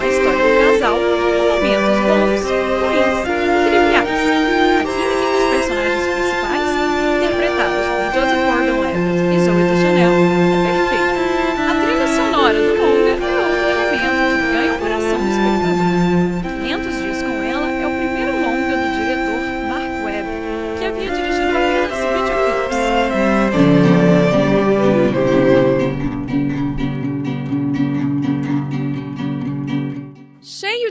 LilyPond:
<<
  \new Staff \with { instrumentName = "violin" } { \time 4/4 \tempo 4 = 74 c''4 d''2 dis''4 | f''4 g''4 ais''4 a''4~ | a''4 g''2 a''4~ | a''1~ |
a''16 g''2 a''4.~ a''16~ | a''16 g''2.~ g''8.~ | g''2 f''4 e''4 | f''8 e''8 d''2 c''4 | }
  \new Staff \with { instrumentName = "violin" } { \time 4/4 g'8 a'8 ais'4 b'4 c''4 | ais'2 c''2 | d''2 c''2~ | c''2~ c''16 e''4 a'8.~ |
a'16 d''4 c''2~ c''8.~ | c''1~ | c''2~ c''8 b'8 c''4~ | c''2~ c''8 b'8 g'4 | }
  \new Staff \with { instrumentName = "viola" } { \time 4/4 dis'4 f'4 g'2 | f'4 dis'8 f'8 g'4 f'4~ | f'2 e'4 f'4~ | f'2~ f'16 e'4 f'8.~ |
f'4~ f'16 e'4 f'4.~ f'16~ | f'16 e'2.~ e'8.~ | e'2 f'4 g'4 | c'4 a'4 g'8. f'16 e'4 | }
  \new Staff \with { instrumentName = "cello" } { \time 4/4 c'4 ais4 g4 c'4 | d'4 dis'4 e'4 f'4 | d'4 ais4 c'4 f4~ | f4~ f16 f'8 e'8 d'8 cis'8 d'8 c'16~ |
c'16 ais4 c'8 ais8 a8 g8 f8.~ | f16 c'2.~ c'8.~ | c'4 a4 d'4 c'8 ais8 | a8 g8 f4 g4 c4 | }
>>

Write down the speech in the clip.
a história do casal com momentos bons, ruins e triviais a química entre os personagens principais, interpretados por Joseph Gordon-Levitt e Zoe Deschanel, é perfeita. A trilha sonora do longa é outro elemento que ganha o coração do espectador. 500 Dias com Ela é o primeiro longa do diretor Mark Webb, que havia dirigido apenas videoclipes. cheio